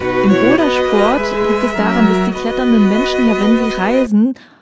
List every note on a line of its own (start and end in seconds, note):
0.00 0.58 B2
0.00 0.29 D#4
0.00 0.58 F#4
0.00 0.29 B4
0.29 0.58 E4
0.29 0.58 C#5
0.58 0.85 B3
0.58 1.14 F#4
0.58 1.72 B4
0.58 1.16 D#5
0.85 1.14 A#3
1.14 1.75 G#3
1.14 1.73 G#4
1.14 2.32 E5
1.72 2.33 F#3
1.72 2.03 C#4
1.72 2.30 A#4
2.03 4.07 F#4
2.32 4.07 B3
2.32 4.07 B4
2.32 4.06 D#5